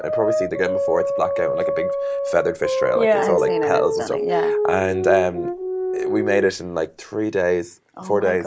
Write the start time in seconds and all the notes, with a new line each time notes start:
0.00 D#5
0.51 C#5
2.60 C5
3.07 A4
4.09 G#4
4.79 F#4
5.32 F4
5.55 F#4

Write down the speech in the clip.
I probably seen the again before. It's a black gown with like a big feathered fish trail. Like Yeah. it's all I've like petals and stuff. yeah. And um, we made it in like three days, Oh my days.